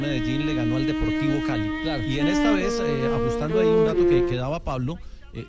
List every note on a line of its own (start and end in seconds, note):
0.00 2.19 D#4
2.19 2.60 D4
2.60 3.48 A#3
3.49 3.92 A3
3.92 4.36 F3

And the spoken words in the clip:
Medellín le ganó al Deportivo Cali. Y en esta vez, eh, ajustando ahí un dato que, que daba Pablo, eh,